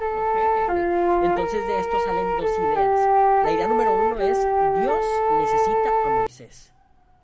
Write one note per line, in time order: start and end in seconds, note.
0.00 0.68 A4
0.68 1.36 F4
1.36 2.41 A#4
2.41 2.75 A4
2.75 3.44 G4
3.44 4.14 A4
4.18 4.88 G4
4.88 6.27 A4